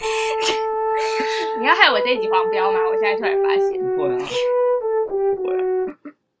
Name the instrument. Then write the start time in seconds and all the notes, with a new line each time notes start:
horn
0.01 A4
1.88 B4
2.15 A4
3.21 G4
3.71 F#4
4.30 B4
4.81 A4
5.09 G4
5.36 F#4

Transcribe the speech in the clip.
你要害我这一集黄标吗？我现在突然发现，不会啊，不会啊。